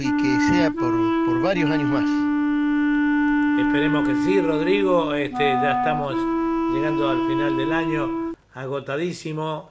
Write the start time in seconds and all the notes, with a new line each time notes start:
0.00 D4
0.73 E4
1.53 D4
5.30 B3
6.09 E4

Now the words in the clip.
y que sea por, por varios años más. Esperemos que sí, Rodrigo. Este, ya estamos llegando al final del año, agotadísimo